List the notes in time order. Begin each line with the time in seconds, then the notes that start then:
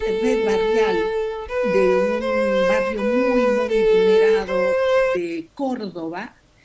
0.00 A4
1.48 B4
2.21 C5
2.97 B4
3.68 A4
4.47 C5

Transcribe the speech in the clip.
red barrial de un barrio muy, muy vulnerado de Córdoba,